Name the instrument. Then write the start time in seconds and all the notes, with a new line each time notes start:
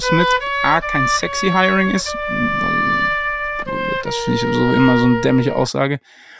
oboe
0.02 B4
0.40 C#5
0.81 D5
1.21 C#5
2.05 D5
3.66 C5
4.04 A#4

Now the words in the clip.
Smith A kein sexy Hiring ist. Das finde ich so immer so eine dämliche Aussage.